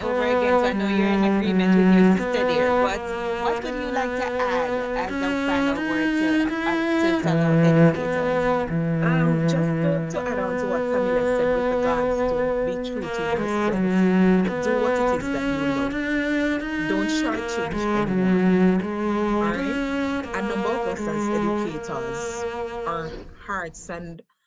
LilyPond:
\new Staff \with { instrumentName = "cello" } { \time 4/4 \tempo 4 = 83 b4 g4 fis4 b4 | ais4 b2 cis'4 | dis'4 e'4 e4 b4 | e2 b2~ |
b2 ais8 gis8 fis4 | b4 cis'4 d'4 dis'4 | ais8 gis8 fis4 gis4 cis'4 | ais4 gis4 ais2 | }